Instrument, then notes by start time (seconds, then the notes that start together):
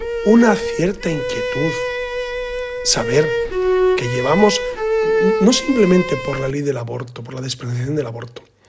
viola
0.00 A#4
1.00 B4
2.99 A#4
3.50 F#4
4.00 B4
4.76 A4
5.50 C5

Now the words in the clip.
una cierta inquietud saber que llevamos, no simplemente por la ley del aborto, por la despenalización del aborto,